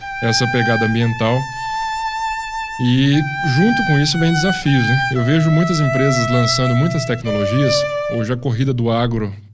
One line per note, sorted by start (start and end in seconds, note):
0.00 0.99 G5
0.99 3.06 A5
3.11 4.11 G5
4.11 4.63 F#5
4.65 5.14 G5
5.14 7.21 E5
7.24 8.28 D5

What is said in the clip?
essa pegada ambiental. E junto com isso vem desafios. Né? Eu vejo muitas empresas lançando muitas tecnologias. Hoje a corrida do agro,